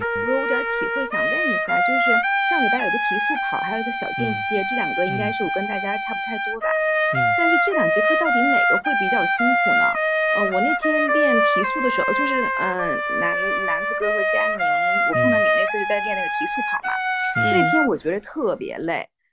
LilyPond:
\new Staff \with { instrumentName = "trumpet" } { \time 4/4 \tempo 4 = 107 ais'2 dis''4 f''4 | g''4 gis''4 g''2~ | g''2.~ g''8. dis''16~ | dis''8. f''4 dis''4 f''4 g''16~ |
g''8. f''4 dis''4 f''8 dis''8 d''16~ | d''8. c''2 d''4~ d''16~ | d''4 dis''4 f''4 dis''4 | gis''2 fis''4 f''4 | }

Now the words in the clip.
我有点体会，想问一下，就是上礼拜有个提速跑，还有一个小间嗯歇，这两个应该嗯是我跟大家差不太多吧？嗯但是这两节课到底哪个会比较辛苦呢？呃，我那天练提速的时候，就是嗯、呃，南南子哥和佳宁，我碰到嗯你们那次是在练那个提速跑嘛，嗯那嗯天我觉得特别累。